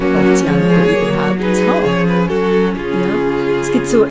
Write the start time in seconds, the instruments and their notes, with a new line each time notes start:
0.00 cello F#3, viola A#3, violin C#4 F#4
0.42 cello F3, viola G#3, violin C#5
0.68 violin G#4
0.90 cello F#3, viola A#3
1.14 violin F#4
1.37 viola D#4, violin G#4 B4
1.82 cello F3, viola C#4, violin C#5
2.07 violin B4
2.28 cello F#3, violin F#4 A4
2.76 cello C#3, violin F4 G#4